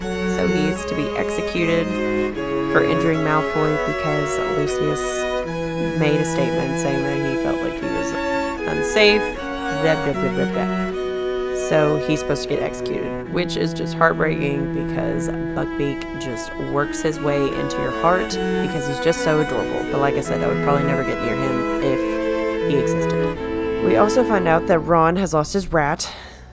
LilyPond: <<
  \new Staff \with { instrumentName = "violin" } { \time 4/4 \tempo 4 = 77 fis''4 dis''2 cis''4 | e''2 dis''4 gis''4~ | gis''2 a''4 gis''4 | fis''4 e''16 fis''16 e''8 dis''2~ |
dis''4 gis''2.~ | gis''2. fis''4~ | fis''2 e''2 | c''4 b'4 a'2 | }
  \new Staff \with { instrumentName = "violin" } { \time 4/4 cis''2 c''4 gis'4 | cis''2 b'2~ | b'2 cis''4 gis'4 | cis''4 ais'4 b'2~ |
b'1~ | b'2 cis''4. a'8 | b'4. a'8 gis'4 b'4~ | b'8 a'4 gis'8 e'2 | }
  \new Staff \with { instrumentName = "viola" } { \time 4/4 a'4 gis'4. fis'8 e'4 | gis'4 fis'2 e'4~ | e'2.~ e'8 dis'8 | cis'4 fis'2.~ |
fis'4 e'2.~ | e'1~ | e'8 cis'8 dis'4 b4 e'4~ | e'4.~ e'16 d'16 c'2 | }
  \new Staff \with { instrumentName = "cello" } { \time 4/4 fis4 gis4 gis,4 cis4 | cis'8 b8 ais4 b4 e4~ | e4 e'4 cis'4 b4 | ais4 fis4 b2 |
b,4 e2. | e'4. dis'8 cis'8 b8 a8 fis8 | b4 b,4 e4 gis4 | a4 e4 a,2 | }
>>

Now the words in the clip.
So he's to be executed for injuring Malfoy because Lucius made a statement saying that he felt like he was unsafe, blah, blah, blah, blah, blah. So he's supposed to get executed, which is just heartbreaking because Buckbeak just works his way into your heart because he's just so adorable. But like I said, I would probably never get near him if he existed. We also find out that Ron has lost his rat,